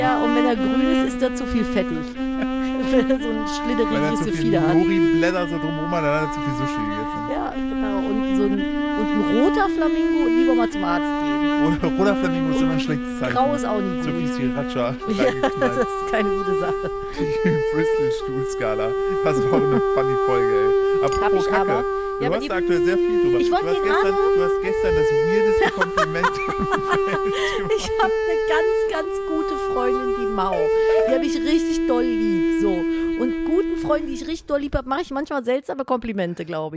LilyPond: \new Staff \with { instrumentName = "viola" } { \time 4/4 \tempo 4 = 56 d'8 c'8 b4 c'4 d'4 | e'4 d'2 c'4 | d'4 e'4 d'4 c'4 | b2 g'2 |
a'4 g'2.~ | g'4 f'4 g'4 a'4 | g'2 a'4 g'4~ | g'8 a'8 e'2. | }